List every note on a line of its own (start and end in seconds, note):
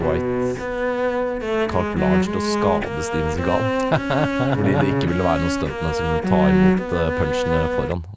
0.00 0.55 B2
0.59 1.41 B3
1.41 1.69 A3
1.70 1.97 G#3
1.97 2.25 F#3
2.25 2.81 G#3
2.84 3.37 A#3
3.37 3.94 C4
3.96 4.52 C#4
4.52 5.08 C#3
5.08 5.64 C#4
5.69 6.23 A#3
6.23 6.78 F#3
6.78 7.91 B3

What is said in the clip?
White carte blanche til å skade Steven Seagal. Fordi det ikke ville være noen stuntmenn som kunne ta imot eh, punchene foran.